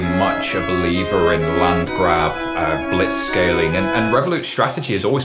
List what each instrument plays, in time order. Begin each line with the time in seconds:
0.00 bassoon C#4, horn C#4, oboe G#4, violin E5
0.23 horn D#4
0.46 bassoon C#3, horn E4, oboe C#5
0.68 horn F#4
0.92 bassoon G#3, horn G#4, oboe C5, violin D#5
1.40 bassoon C#4, oboe C#5, violin E5
1.85 bassoon D#4, horn F#4, oboe B4, violin F#5
2.32 bassoon E4, horn E4, violin G#5
2.59 bassoon D#4
2.80 bassoon C#4, oboe C#5
3.25 bassoon D#4, horn F#4, violin F#5
3.50 oboe B4
3.70 bassoon E4, horn E4, violin G#5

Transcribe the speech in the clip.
much a believer in land grab, uh, blitz scaling, and, and Revolut's strategy has always